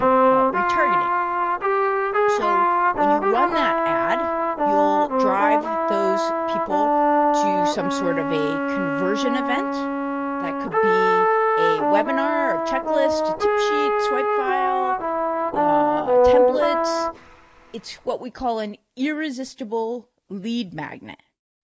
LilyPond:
\new Staff \with { instrumentName = "trombone" } { \time 4/4 \tempo 4 = 112 c'4 f'2 g'4 | gis'8 f'4 d'8 g'16 f'16 e'4.~ | e'8 d'4 c'8 d'8 e'4.~ | e'8 d'2 cis'4.~ |
cis'1 | a'2 d'8 e'4. | dis'4 gis'2 fis'4 | e'4 d'4 b4 e'4 | }